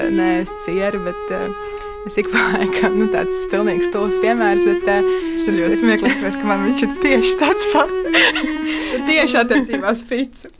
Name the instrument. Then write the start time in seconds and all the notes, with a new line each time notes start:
viola
0.00 E4
0.46 G#4
2.19 F#4
3.49 F4
3.93 F#4
4.37 F4
4.80 F#4
5.21 E4
6.11 C#4
6.95 F#4
7.41 G#4
7.85 F#4
8.05 E4
8.27 D#4
8.96 C#4
9.16 B3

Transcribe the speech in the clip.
nēst sieru, bet uh, Es ik laikam, nu, tāds pilnīgs tūlis piemērs, bet. Uh, ir ļoti es, smieklīgi, ka man viņš ir tieši tāds pats. tieši attiecībā uz pīci.